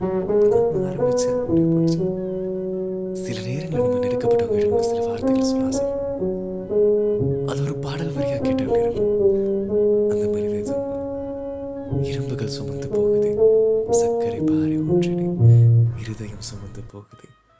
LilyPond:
\new Staff \with { instrumentName = "tuba" } { \time 4/4 \tempo 4 = 121 fis8 gis8 ais8 fis8 b4 e4 | fis2.~ fis8 b8~ | b8 ais8 gis8 ais4 c'4 cis'8~ | cis'8 fis4 gis4 cis4.~ |
cis8 cis'8 c'8 ais8 gis8 g4 gis8~ | gis4. cis'2~ cis'8 | cis2 gis4 a4 | ais4 dis4 f4 ais,4 | }